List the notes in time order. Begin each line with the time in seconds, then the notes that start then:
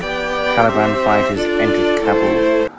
0.00 B3 G4 D5 G5
0.66 C4 C5 E5
1.34 D4 F4 A4 D5
2.00 A3 E4 C5